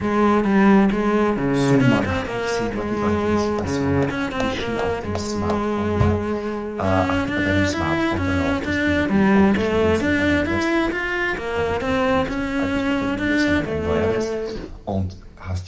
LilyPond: \new Staff \with { instrumentName = "cello" } { \time 4/4 \tempo 4 = 132 gis4 g4 gis4 cis4 | cis'8 c'8 ais4 gis2 | cis4 cis'8 c'8 ais4 gis4~ | gis2. cis'4 |
d'4 e'4 cis'4 d'4 | g4 a4 d'4 e'4 | f'4 ais4 c'4 cis'4~ | cis'4 d'4 a2 | }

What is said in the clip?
Zoomen. Ich sehe immer die Leute, wie sie da so wischen auf dem Smartphone. Ja. Äh, achte bei deinem Smartphone darauf, dass du hier die optischen Linsen verwendest. Hoffentlich hast du nicht so ein altes Modell wie hier, sondern ein neueres und hast